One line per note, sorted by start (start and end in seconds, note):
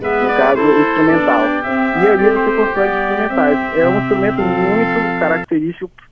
0.00 0.54 G#3
0.00 0.53 B3
0.00 0.55 B4
0.00 0.28 E5
0.28 0.55 D5
0.53 1.08 A3
0.53 1.08 E4
0.53 1.39 A4
0.53 1.08 C5
1.08 1.64 B3
1.08 1.63 D4
1.08 1.62 D5
1.39 4.38 G4
1.63 2.19 C4
1.63 1.92 C4
1.63 2.17 E5
1.92 2.16 B3
2.16 2.75 A3
2.16 2.70 C4
2.16 2.31 D5
2.35 2.75 C5
2.74 3.29 G3
2.74 3.29 B3
2.74 3.29 D5
3.29 3.83 C4
3.29 5.44 C4
3.29 4.37 E5
3.83 4.37 C3
4.37 5.44 F3
4.37 5.44 A4
4.37 5.44 F5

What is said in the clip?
no caso o instrumental. E ali você constrói os instrumentais. É um instrumento muito característico